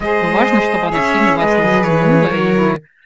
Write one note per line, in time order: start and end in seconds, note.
0.00 0.92 G#3
0.00 2.33 G#4
0.00 0.91 C5
0.00 0.91 D#5
0.91 1.41 C#4
0.91 1.37 C#5
0.91 1.38 E5
1.38 1.63 G#3
1.38 2.28 B4
1.38 1.83 D#5
1.63 1.83 F#3
1.83 2.29 E3
1.83 2.76 C#5
2.28 2.76 F#3
2.28 2.54 F#4
2.28 2.75 A#4
2.54 2.76 E4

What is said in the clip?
но важно, чтобы она сильно вас не затянула, и вы